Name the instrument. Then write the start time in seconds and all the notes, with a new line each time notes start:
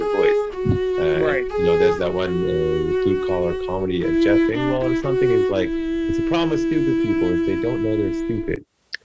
viola
0.00 G#4
0.52 F#4
1.49 G#4
1.99 F#4
4.02 E4
4.53 D4
4.82 E4
5.03 F#4
5.54 E4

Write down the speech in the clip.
a voice. Uh, right. You know, there's that one uh, blue collar comedy, uh, Jeff Engvall or something is like, it's a problem with stupid people is they don't know they're stupid.